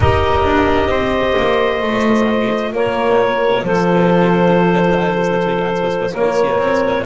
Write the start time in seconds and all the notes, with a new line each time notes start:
0.00 D#4 G4 A#4 D#5
0.44 D4
0.88 C4 C5
1.37 A#3
1.82 A3 F4
2.72 A#3 A#4 C#5
3.63 F3 A4 C5
6.12 A#3 A#4 C#5
6.58 C4